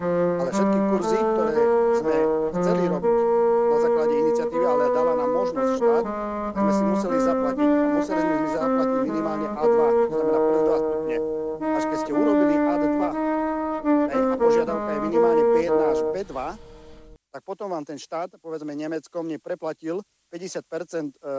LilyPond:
\new Staff \with { instrumentName = "bassoon" } { \time 4/4 \tempo 4 = 119 f4 g4 a4 ais4 | dis4 f4 ais2~ | ais4 b2 c'8 ais8 | gis4 g4 c'4 d'4 |
dis'4 c'4 gis4 ais4 | dis2. dis'4 | d'2 dis'4. d'8 | c'8 ais8 gis4 ais4 dis4 | }